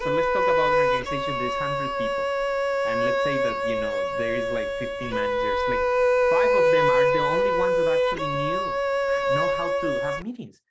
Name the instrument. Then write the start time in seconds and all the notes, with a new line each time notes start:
violin
0.00 B4
1.05 C#5
5.11 B4
8.18 C#5